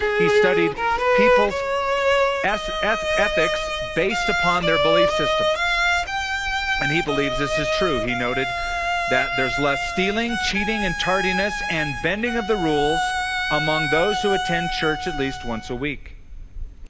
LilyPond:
\new Staff \with { instrumentName = "violin" } { \time 4/4 \tempo 4 = 121 gis'4. ais'8 b'4 cis''4~ | cis''4 dis''2.~ | dis''16 f''4 d''4 dis''4 f''8.~ | f''16 g''2 dis''4.~ dis''16~ |
dis''16 f''2.~ f''8.~ | f''8. fis''8 gis''2~ gis''8.~ | gis''8. fis''2.~ fis''16~ | fis''1 | }